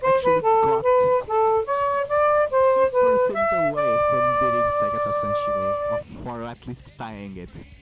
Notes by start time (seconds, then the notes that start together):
0.01 C5
0.22 B4
0.41 A4
0.82 B4
1.27 A4
1.65 C#5
2.07 D5
2.50 C5
2.90 B4
3.33 E5
3.74 D5